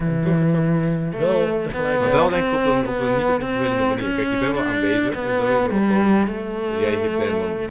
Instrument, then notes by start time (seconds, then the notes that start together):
cello
0.00 E3
1.12 A3
1.73 B3
2.31 C4
2.85 B3
3.41 C4
4.00 C#4
4.55 D4
5.14 B3
5.70 G3
6.27 A3